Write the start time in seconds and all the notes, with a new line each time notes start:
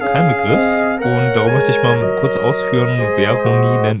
0.00 C#4 G#4 F5
0.48 C4 D#5
0.97 A#3 A#4 C#5 F#5
1.47 G#3 G#5
2.00 F#3 D#5
2.97 G#3 G#4 C5
3.44 F#4